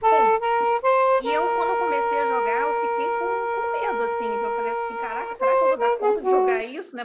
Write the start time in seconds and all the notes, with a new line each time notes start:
0.01 A4
0.39 A#4
0.82 C5
1.23 A#4
5.39 C5
5.77 A#4
5.98 G#4
6.20 F#4